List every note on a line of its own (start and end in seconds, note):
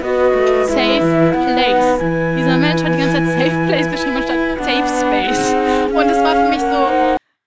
0.00 0.33 B3
0.00 0.67 F#4
0.00 5.22 B4
0.00 0.67 D#5
0.34 0.67 A3
0.67 1.01 G#3
0.67 1.65 E4
0.67 1.31 E5
1.01 1.33 E3
1.31 2.00 B3
1.31 1.96 F#5
1.66 1.98 D#4
1.97 3.92 E3
1.97 4.58 E4
1.97 4.57 G#5
3.92 4.58 E4
4.57 5.24 B3
4.57 5.23 D4
4.57 5.87 F#5
5.23 5.89 C4
5.23 5.89 D#4
5.23 6.54 G#4
5.89 6.53 C#4
5.89 6.86 C#4
5.89 6.55 F5
6.53 7.17 A#3
6.53 6.86 A#4
6.53 7.17 F#5
6.86 7.17 D#4
6.86 7.17 C5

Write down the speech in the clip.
Okay. Safe Place. Dieser Mensch hat die ganze Zeit Safe Place geschrieben anstatt Safe Space. Und es war für mich so,